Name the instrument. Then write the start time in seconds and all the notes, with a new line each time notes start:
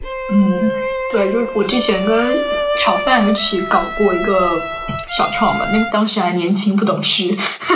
violin
0.03 C5
1.71 D5
3.36 E5
5.07 F5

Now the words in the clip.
嗯，对，就是我之前跟炒饭一起搞过一个小创嘛，那当时还年轻不懂事。